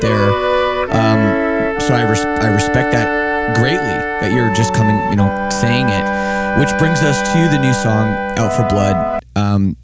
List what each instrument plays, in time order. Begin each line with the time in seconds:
0.00 bassoon B3, clarinet F#4, oboe B4, flute D5
0.86 bassoon C#4, clarinet E4, oboe A4, flute E5
1.71 clarinet D4, bassoon D4, flute F#5
4.29 bassoon F#3, flute A5
5.16 bassoon G3, oboe B4, flute G5
8.37 bassoon G#3, clarinet B3, flute E5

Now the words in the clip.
there. Um, so I res- I respect that greatly that you're just coming, you know, saying it. Which brings us to the new song "Out for Blood." Um,